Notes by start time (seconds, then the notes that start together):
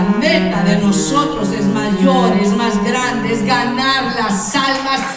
0.00 G#3
0.25 F#3
0.55 F3
0.82 D#3
1.35 C#3
1.91 F#3
2.43 G#3
2.97 C#3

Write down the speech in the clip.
meta de nosotros es mayor, es más grande, es ganar las almas